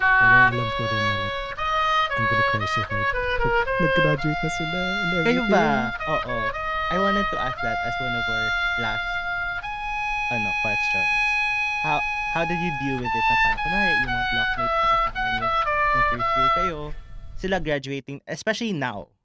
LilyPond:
\new Staff \with { instrumentName = "oboe" } { \time 4/4 \tempo 4 = 115 fis'4 cis''2 dis''4 | cis''4 dis''8 cis''8 b'8 ais'8 c''4 | f''2.~ f''8 dis''8 | cis''8 dis''2 f''4.~ |
f''2~ f''8 gis''4.~ | gis''1~ | gis''4 a''4 gis''4 fis''4 | e''4 fis''8 e''8 d''4 e''4 | }